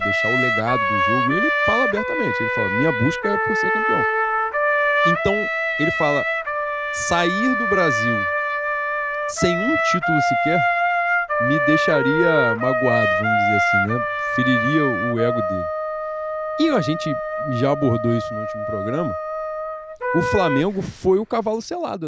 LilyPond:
\new Staff \with { instrumentName = "trumpet" } { \time 4/4 \tempo 4 = 93 e''4 cis''4 d''4 b'4~ | b'4 a'2 d''4 | e''2 d''2~ | d''2~ d''8 e''4 f''8~ |
f''4. d''4 ais'4 dis''8~ | dis''8 f''4 d''2 dis''8~ | dis''1~ | dis''2. b'4 | }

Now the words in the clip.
deixar o legado do jogo. Ele fala abertamente, ele fala: "Minha busca é por ser campeão". Então, ele fala: sair do Brasil sem um título sequer me deixaria magoado, vamos dizer assim, né? Feriria o ego dele. E a gente já abordou isso no último programa. O Flamengo foi o cavalo selado,